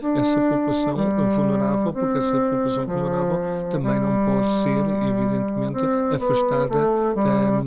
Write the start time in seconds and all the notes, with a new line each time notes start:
0.00 D4
0.95 G3
1.94 C4
2.86 F3
3.82 G3
5.72 C4
6.18 B3
6.69 A3
7.14 G3